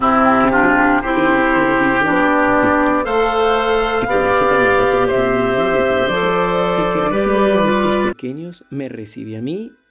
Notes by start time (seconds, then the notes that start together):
0.00 C3 C4 E4 G4
0.51 D4 F4
1.01 C4 E4 G4 C5
2.03 B3 D4 D5
3.03 A3 A4 C5 F5
4.06 B3 G4 D5
5.07 C4 C5 E5
6.07 F3 A4 D5
7.10 G3 G4 B4
7.63 F4